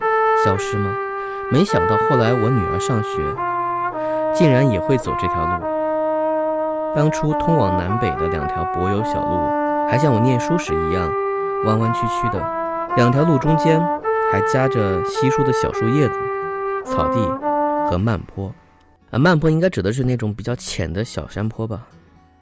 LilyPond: \new Staff \with { instrumentName = "trombone" } { \time 4/4 \tempo 4 = 107 a'4 g'2 a'4 | g'2 f'4 dis'4~ | dis'4 f'4 dis'2~ | dis'4 d'4 fis'8 g'8 fis'4 |
d'2. g'4~ | g'4 f'4 e'4 f'8 e'8 | d'4 a'4 g'4 a'4 | g'2 c'4 d'4 | }